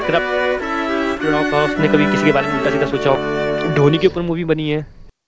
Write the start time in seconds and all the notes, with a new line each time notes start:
0.00 B3 F#4 B4 D5
0.59 C#4 E4 A4 E5
0.88 G4
1.17 D4 F#4 F#5
1.75 G3 B4 E5
2.32 A3 C#4 A4
2.61 G4
2.91 D3 A3 F#4 D5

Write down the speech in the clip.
करप्ट रहा उसने कभी किसी के बारे में उल्टा सीधा सोचा हो? धोनी के ऊपर मूवी बनी है।